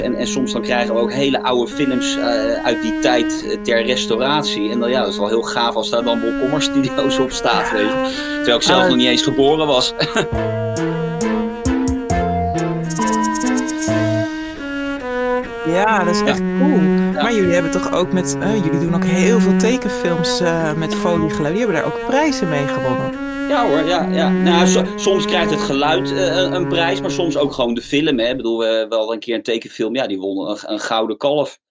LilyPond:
\new Staff \with { instrumentName = "cello" } { \time 4/4 \tempo 4 = 70 gis2 cis'4 dis'4 | gis2. cis'4 | c'8 ais8 c'8 d'8 dis'4 ais4~ | ais2. dis'4~ |
dis'4 cis'8 b8 ais8 gis8 fis4 | cis'4 cis4 fis4 b4 | gis4 ais4 c'4 cis'4 | fis4 gis4 cis2 | }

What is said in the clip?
En, en soms dan krijgen we ook hele oude films uit die tijd ter restauratie. En dan ja, dat is wel heel gaaf als daar dan Bolkommer Studio's op staat. Weet je. Terwijl ik zelf nog niet eens geboren was. Ja, dat is echt cool. Maar jullie hebben toch ook met, uh, jullie doen ook heel veel tekenfilms met foliegeluid. Die hebben daar ook prijzen mee gewonnen. Ja hoor, ja. ja. Nou, so, soms krijgt het geluid uh, een prijs, maar soms ook gewoon de film. Hè. Ik bedoel, we wel een keer een tekenfilm, ja, die won een, een, gouden kalf.